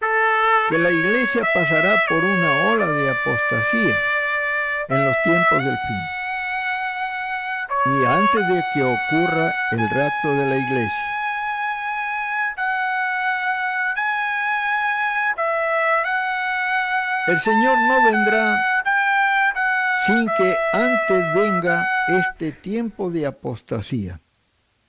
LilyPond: \new Staff \with { instrumentName = "trumpet" } { \time 4/4 \tempo 4 = 86 a'4 cis''4 e''4 cis''4 | d''2. e''4 | fis''2. cis''4 | fis''2 gis''2~ |
gis''2 fis''2 | gis''2 e''4 fis''4~ | fis''4 a''4 fis''4 g''4 | fis''4 e''2 fis''4 | }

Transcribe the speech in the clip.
que la iglesia pasará por una ola de apostasía en los tiempos del fin. Y antes de que ocurra el rapto de la iglesia. El Señor no vendrá sin que antes venga este tiempo de apostasía